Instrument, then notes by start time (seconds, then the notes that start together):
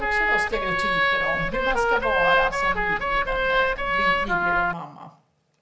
oboe
0.00 G#4
0.52 C#5
1.52 C5
1.74 A#4
2.00 C5
2.51 C#5
2.75 G#4
3.00 C#5
3.25 C5
3.77 C#5
4.27 F4